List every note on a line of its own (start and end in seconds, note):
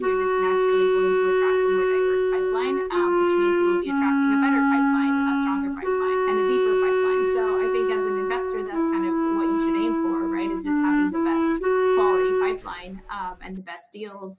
0.00 2.90 F#4
2.91 3.84 F4
3.84 5.77 C#4
5.82 8.71 F#4
8.71 10.62 E4
10.62 11.10 D4
11.10 11.59 E4
11.60 12.56 F#4